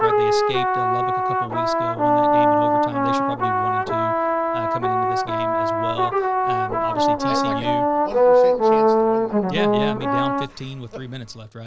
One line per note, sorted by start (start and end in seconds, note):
0.00 0.09 A4
0.09 0.53 G#4
0.53 1.48 F#4
1.52 1.97 E4
1.97 2.91 D4
2.91 3.38 C#4
3.40 3.87 F#4
3.88 4.81 E4
4.81 5.27 F#4
5.27 5.97 E4
5.97 6.09 F#4
6.11 6.23 G4
6.23 6.70 F#4
6.72 6.94 E4
6.94 7.18 D4
7.18 7.63 C#4
7.63 8.10 D4
8.13 8.57 B3
8.57 9.28 A3
9.32 9.41 G#3
9.41 9.53 F#3
9.53 10.00 G#3
10.01 10.48 C#4